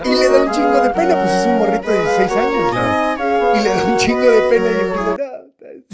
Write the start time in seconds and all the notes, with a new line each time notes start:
0.00 B3 D#4 F#4 D#5
0.23 A#3 C#4
0.45 G#3 B3 G#4 F5
0.92 F#3 C#4 A#4 F#5
1.59 F5
1.82 G#3 G#4 B4 D#5
2.05 F5
2.27 A#3 F#4 C#5 F#5
2.52 F4 A#5
2.71 C4 D#4 D#5 G#5
3.16 C#4 G#4 C#5 F5
3.39 B3
3.62 A#3 F#4 F#5
4.07 B3 B4 D#5
4.53 F#3 A#4 C#5
4.95 E4 G#4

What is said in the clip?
y le da un chingo de pena, pues es un morrito de 16 años. güey. Claro. Y le da un chingo de pena y empieza, no.